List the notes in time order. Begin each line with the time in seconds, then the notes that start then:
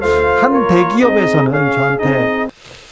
0.00 A3 F4 C5 F5
0.50 A#3 A#4 C#5
0.99 C4 D#4 G#4 D#5
1.51 C#4 F5
1.97 C4 D#4 D#5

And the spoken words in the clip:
네. 한 대기업에서는 저한테